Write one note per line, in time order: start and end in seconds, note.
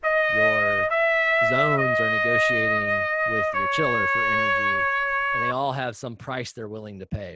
0.03 0.89 D#5
0.89 1.77 E5
1.77 3.53 D#5
3.53 5.51 C#5